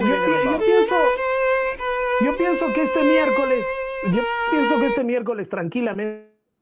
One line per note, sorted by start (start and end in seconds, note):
0.00 0.58 B4
0.58 0.87 A4
0.87 1.16 B4
1.16 1.75 C5
1.78 2.36 B4
2.36 4.11 C5
4.11 4.98 A#4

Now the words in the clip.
yo, bien enrumbado. yo pienso, yo pienso que este miércoles, yo pienso que este miércoles tranquilamente